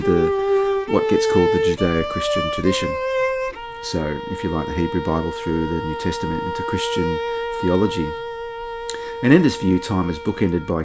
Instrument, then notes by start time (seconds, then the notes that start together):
violin
0.00 G4
0.87 A4
1.77 D5
2.63 C5
3.54 A#4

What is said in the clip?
the what gets called the Judeo-Christian tradition. So, if you like the Hebrew Bible through the New Testament into Christian theology. And in this view, time is bookended by